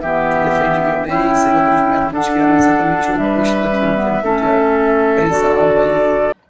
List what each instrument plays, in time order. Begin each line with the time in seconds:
0.00 bassoon E3, clarinet B3, oboe G4, flute E5
1.06 bassoon C#4, clarinet E4, oboe E4, flute G5
2.09 clarinet D4, bassoon D4, oboe A4, flute F#5
3.16 bassoon G3, oboe B4, flute E5
3.71 clarinet C#4
3.95 clarinet B3
4.22 bassoon A3, clarinet C#4, oboe A4
5.29 bassoon D3, clarinet F#4, flute D5